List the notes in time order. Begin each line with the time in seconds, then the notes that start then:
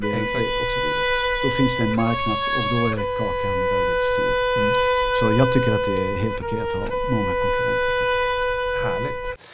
0.01 B4
1.97 C#5
2.96 B4
6.41 A#4
6.89 B4